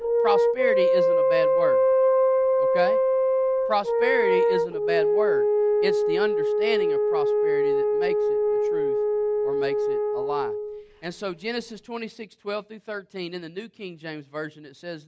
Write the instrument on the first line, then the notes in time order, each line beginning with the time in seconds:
horn
0.00 A#4
0.57 C5
3.84 A#4
4.70 G#4